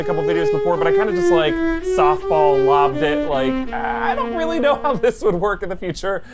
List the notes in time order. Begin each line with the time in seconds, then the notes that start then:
0.00 G#4
0.74 G4
1.08 F4
1.45 E4
1.81 F#4
2.21 G4
2.92 D4
3.33 C4
3.66 A#3